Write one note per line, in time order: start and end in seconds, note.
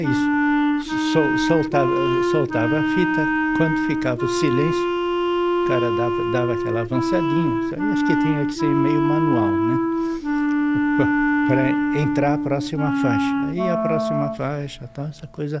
0.00 0.83 D4
0.85 1.69 D#4
1.70 2.47 F4
2.47 4.14 D#4
4.16 6.87 F4
6.89 7.72 E4
7.75 8.55 D4
8.55 10.20 E4
10.20 12.70 D4
12.73 13.54 C#4
13.54 14.37 A3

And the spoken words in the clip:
isso, Sol- soltava, soltava a fita, quando ficava o silêncio, o cara dava, dava aquela avançadinha. Isso aí acho que tinha que ser meio manual, né? Para entrar a próxima faixa. Aí a próxima faixa, tal, essa coisa